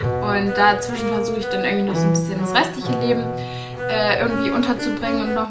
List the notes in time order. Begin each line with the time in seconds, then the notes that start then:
0.02 B2
0.46 B3
0.95 A#3
1.41 B3
1.92 E3
2.38 F#3
2.85 B2
3.77 B3
4.28 C#4
4.77 D4
5.02 C#4
5.24 B3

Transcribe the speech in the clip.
Und dazwischen versuche ich dann irgendwie noch so ein bisschen das restliche Leben äh, irgendwie unterzubringen und noch